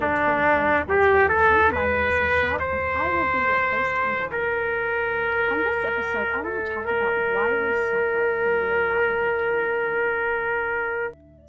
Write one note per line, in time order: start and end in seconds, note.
0.00 0.86 D4
0.88 1.28 G4
1.28 1.71 A4
1.71 2.57 B4
2.59 4.31 C5
4.31 6.43 A#4
6.43 6.85 A4
6.85 11.14 A#4